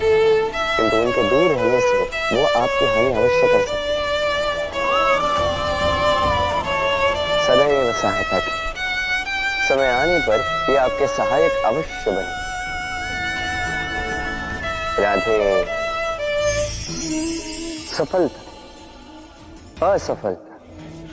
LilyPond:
\new Staff \with { instrumentName = "violin" } { \time 4/4 \tempo 4 = 115 a'4 e''4 cis''4 b'4 | e''8 d''8 cis''4 b'4 d''4~ | d''4 cis''4 d''2~ | d''8. cis''4 d''4 e''4~ e''16~ |
e''8. fis''4 g''4 fis''4 e''16~ | e''8. cis''2 fis''4~ fis''16~ | fis''1 | e''4. d''8 e''4 d''4 | }